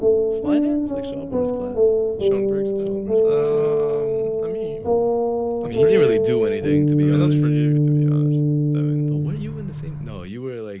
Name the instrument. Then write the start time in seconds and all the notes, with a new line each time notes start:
tuba
0.00 A3
0.43 D4
0.87 C#4
1.31 B3
1.74 A3
2.19 G3
3.07 A3
4.84 A#3
5.74 A3
6.63 D3